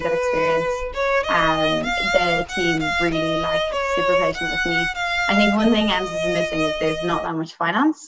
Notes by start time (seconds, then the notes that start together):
0.00 B4
0.94 C#5
1.23 D#5
1.83 F5
2.48 F#5
2.79 F5
3.12 D#5
3.71 C#5
4.34 F#5
4.95 F5
5.59 D#5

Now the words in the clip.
good experience um, the team really like super patient with me. I think one thing MSIS is missing is there's not that much finance.